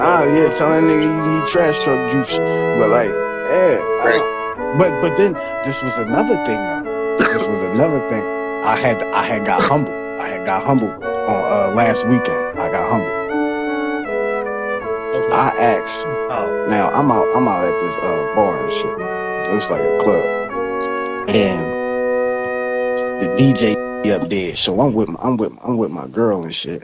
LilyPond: <<
  \new Staff \with { instrumentName = "trumpet" } { \time 4/4 \tempo 4 = 79 b'4. cis''8 dis''4 e''4 | b'4 cis''4 b'4 e''4 | fis''4 e''2.~ | e''2~ e''8 fis''4 d''8~ |
d''8 e''4 fis''4 e''8 d''8 cis''8~ | cis''4. b'4 cis''4.~ | cis''4 dis''4 e''4 cis''4 | dis''1 | }
  \new Staff \with { instrumentName = "horn" } { \time 4/4 fis'4 gis'4 a'4 gis'4 | b'4 a'4 gis'4 a'4~ | a'1~ | a'2~ a'8 cis''4 b'8~ |
b'8 a'2 b'4 a'8~ | a'4. b'4 a'4.~ | a'2 gis'4 fis'4~ | fis'1 | }
  \new Staff \with { instrumentName = "trombone" } { \time 4/4 dis'4 e'4 fis'4 b4 | e'2 d'4 e'4 | d'4 cis'2.~ | cis'2~ cis'8 fis'4.~ |
fis'8 e'4 d'8 cis'8 b4 e'8~ | e'1~ | e'4 fis'4 b4 cis'4 | b1 | }
  \new Staff \with { instrumentName = "tuba" } { \time 4/4 b8 ais8 gis4 fis4 e4 | gis4 a4 b4 cis'4 | d'4 a2.~ | a2~ a8 ais4 b8~ |
b8 cis'4 d'4 gis4 a8~ | a4. gis4 a4.~ | a8 gis8 fis4 gis4 ais4 | b1 | }
>>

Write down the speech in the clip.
Ah, yeah, tell that nigga he, he trash truck juice. But like, yeah, I Right. But but then this was another thing though. This was another thing. I had I had got humble. I had got humbled on uh, last weekend. I got humbled. Okay. I asked. Oh. Now I'm out. I'm out at this uh bar and shit. It was like a club, and the DJ up there. So I'm with my, I'm with I'm with my girl and shit.